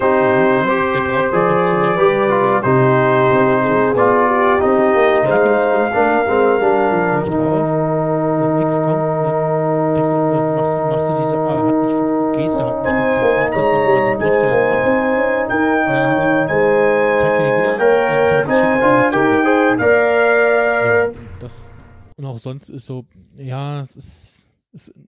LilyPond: <<
  \new Staff \with { instrumentName = "trumpet" } { \time 4/4 \tempo 4 = 91 c''2 d''2 | c''2 d''4 dis''4 | f''2. g''4~ | g''1~ |
g''2.~ g''8 gis''8~ | gis''8 ais''4 gis''2 g''8~ | g''4 gis''2 g''4 | gis''4 g''4 f''2 | }
  \new Staff \with { instrumentName = "horn" } { \time 4/4 g'4 c''2 b'4 | g'4. gis'4 g'4. | c''4 ais'2.~ | ais'1~ |
ais'2.~ ais'8 c''8~ | c''8 cis''4 c''2 ais'8 | cis''4 c''2 cis''4 | c''4 ais'8 c''8 d''2 | }
  \new Staff \with { instrumentName = "trombone" } { \time 4/4 dis'4 g'4 gis'4 g'8 f'8 | dis'2 f'4 dis'4~ | dis'4 d'8 c'8 d'4 dis'4~ | dis'1~ |
dis'1~ | dis'1~ | dis'2. ais'4 | dis'8 f'8 g'8 gis'8 ais'2 | }
  \new Staff \with { instrumentName = "tuba" } { \time 4/4 c'2 f4 g4 | c4 c'4 b4 c'8 ais8 | gis4 ais8 gis8 g8 f8 dis4~ | dis1~ |
dis4. dis'4. cis'8 c'8 | ais8 gis8 g8 gis8 ais8 c'8 cis'8 dis'8~ | dis'8 dis8 gis2 ais4 | c'8 d'8 dis'4 ais2 | }
>>